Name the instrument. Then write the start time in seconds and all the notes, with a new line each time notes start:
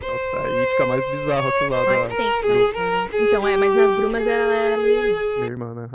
violin
0.01 C5
1.36 C#5
1.71 C5
2.09 A#4
2.43 G#4
2.74 A#4
3.12 G#4
3.42 G4
4.18 G#4